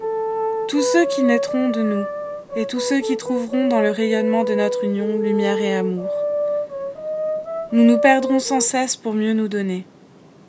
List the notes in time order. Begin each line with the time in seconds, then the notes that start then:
0.00 A4
0.74 B4
0.98 C#5
1.47 D5
2.48 C#5
2.73 B4
2.99 A4
3.22 B4
3.48 C#5
3.99 B4
4.96 A4
5.96 D5
6.69 C#5
6.95 D#5
7.44 E5
7.69 D5
8.18 C5
8.45 A#4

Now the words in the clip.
Tous ceux qui naîtront de nous, et tous ceux qui trouveront dans le rayonnement de notre union lumière et amour. Nous nous perdrons sans cesse pour mieux nous donner.